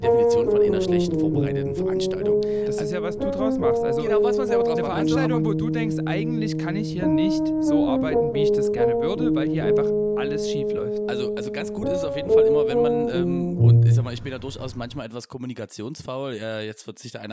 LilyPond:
\new Staff \with { instrumentName = "tuba" } { \time 4/4 \tempo 4 = 137 ais4 gis8 fis8 f8 dis8 cis4 | fis4 gis2~ gis16 cis'8 c'16~ | c'16 ais4 gis4 ais4 dis8.~ | dis1 |
dis'4. d'8 c'8 ais8 gis4 | ais4 dis4 gis2~ | gis2. cis'4 | a4 ais4 f4 ais,4 | }